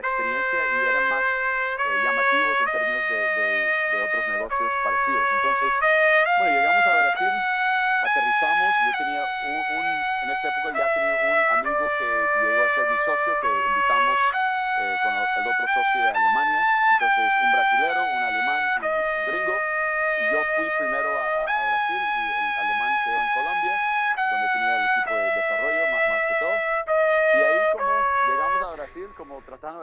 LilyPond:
\new Staff \with { instrumentName = "trumpet" } { \time 4/4 \tempo 4 = 67 c''2 cis''4 dis''4~ | dis''4 cis''4. dis''8 f''4 | fis''4 gis''4 fis''2 | e''4 d''2 cis''4 |
fis''4. g''8 a''4 g''4 | fis''4 dis''2. | gis''2. fis''4 | e''2 dis''4 cis''4 | }